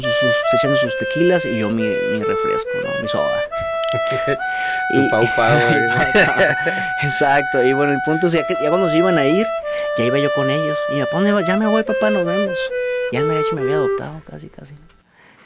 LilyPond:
\new Staff \with { instrumentName = "clarinet" } { \time 4/4 \tempo 4 = 137 d''4 e''8 d''8 c''2 | b'4 a'4 b'8 cis''8 d''4 | e''2 fis''2~ | fis''1~ |
fis''2. e''4~ | e''2 d''2~ | d''2 e''8 d''8 c''4 | d''8 c''8 b'4 a'4 g'4 | }